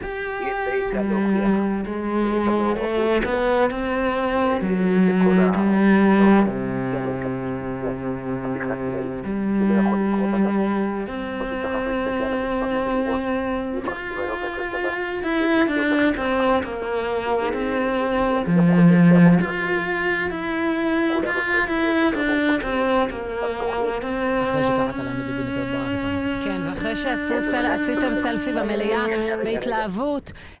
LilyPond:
\new Staff \with { instrumentName = "cello" } { \time 4/4 \tempo 4 = 65 g'4 g4 gis4 a8 b8 | c'4 fis4 g4 c4~ | c2 g2 | c'2. f'4~ |
f'8 e'8 d'8 c'8 ais4 c'4 | f4 f'4 e'4 f'8 e'8 | d'8 c'8 ais4 c'4 cis'4~ | cis'4 d'2 a4 | }